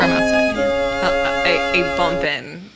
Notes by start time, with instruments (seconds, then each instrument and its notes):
0.00 tuba C4, cello G#4, horn D#5, violin G#5
0.54 tuba C#4, horn C#5, violin F5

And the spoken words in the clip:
from outside. Yep. Uh, a, a bump in